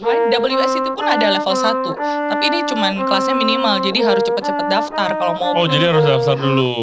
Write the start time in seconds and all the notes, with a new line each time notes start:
0.02 A#3
0.48 C4
1.00 D4
1.47 C4
1.97 D4
2.96 C4
3.96 A#3
4.41 D4
4.91 D#4
5.41 D4
5.65 C4
5.89 A#3
6.40 C4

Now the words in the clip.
wine, WSET pun ada level 1. Tapi ini cuman kelasnya minimal, jadi harus cepet-cepet daftar kalau mau Oh, jadi harus daftar dulu.